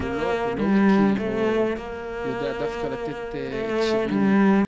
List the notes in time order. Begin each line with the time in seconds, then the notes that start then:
0.00 A#3
0.57 G3
1.18 A3
1.77 A#3
3.51 A3
4.10 G3